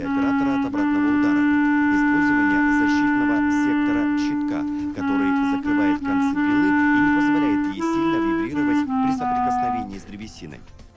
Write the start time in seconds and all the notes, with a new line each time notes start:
0.00 C#4
0.71 D4
4.96 C#4
5.62 D4
6.00 C#4
6.33 D4
7.77 E4
8.51 D4
8.85 C4
9.16 B3